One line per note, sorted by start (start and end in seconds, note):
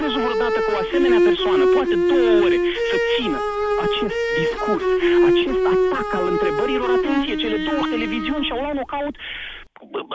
0.00 0.91 A4
0.91 1.37 F4
1.38 1.84 F#4
1.84 2.75 F4
2.75 3.21 A#4
3.21 4.09 G#4
4.09 4.55 A#4
4.56 4.79 G#4
4.80 5.00 F#4
5.00 5.45 F4
5.48 5.94 F#4
5.94 6.82 G#4
6.82 7.04 F#4
7.04 7.25 C#4
7.25 8.62 D#4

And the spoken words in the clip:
crezut vreodată că o asemenea persoană poate două ore să țină acest discurs, acest atac al întrebărilor, atenție, cele două televiziuni și-au luat nocaut,